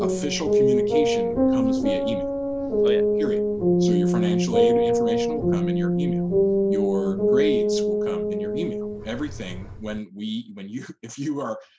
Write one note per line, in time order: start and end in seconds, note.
0.00 0.45 F#3
0.45 0.90 G#3
0.90 1.34 A#3
1.36 1.80 C4
1.82 2.70 C#4
2.70 3.59 G#3
3.60 4.49 F3
4.51 5.41 A#3
5.41 6.30 F3
6.30 7.17 G3
7.17 8.96 G#3